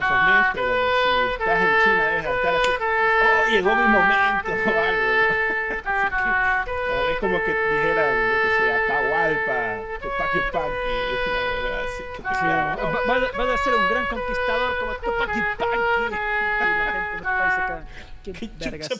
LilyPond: \new Staff \with { instrumentName = "oboe" } { \time 4/4 \tempo 4 = 108 fis'4 b'4. a'4. | b'4 a'4. g'4. | a'2~ a'8 g'8 fis'4 | b'4 a'2.~ |
a'2 cis''4 b'4~ | b'2 fis'4 b'4 | cis''4. b'4. ais'8 gis'8 | ais'4 gis'2 fis'4 | }